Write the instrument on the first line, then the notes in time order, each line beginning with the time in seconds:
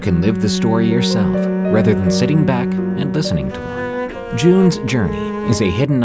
cello
0.00 F#3
3.50 B3
4.12 A#3
4.70 G#3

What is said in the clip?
can live the story yourself rather than sitting back and listening to one. June's Journey is a hidden